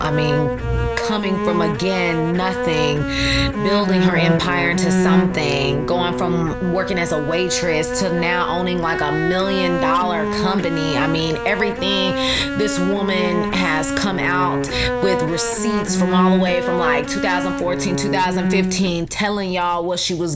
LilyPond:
\new Staff \with { instrumentName = "cello" } { \time 4/4 \tempo 4 = 102 b4 ais4 gis4 ais4 | b4 cis'4 gis8 fis8 e8 cis8 | fis4 b,2 b4~ | b2. fis'4 |
c'4 gis4 cis'4 ais4 | c'4 cis'4 gis4 cis'4 | cis4 b4 ais8 gis8 fis4 | b4 cis'4 cis4 fis4 | }